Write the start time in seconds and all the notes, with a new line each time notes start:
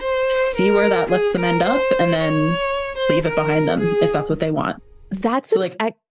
0.00 C5
0.53 A#4
1.09 G#4
1.37 A#4
1.63 C5
2.18 C#5
2.95 C5
3.23 A#4
3.77 G#4